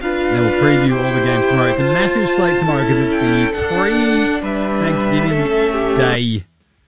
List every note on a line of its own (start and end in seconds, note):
0.00 0.89 D4
0.00 0.88 F4
0.00 0.89 B4
0.00 0.88 F5
0.88 1.78 E4
0.88 1.76 G4
0.88 2.64 C5
0.88 1.77 G5
1.77 2.63 F4
1.77 2.67 F4
1.77 3.09 A5
2.63 3.52 C#4
2.63 3.53 E4
2.63 4.41 A4
3.10 3.52 G5
3.52 5.29 D4
3.52 4.42 D4
3.52 4.41 F#5
4.42 5.30 G3
4.42 5.29 B4
4.42 6.16 E5
5.29 6.16 A3
5.29 6.16 C#4
5.29 5.72 A4
5.72 6.16 G4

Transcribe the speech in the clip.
and then we'll preview all the games tomorrow. It's a massive slate tomorrow because it's the pre Thanksgiving Day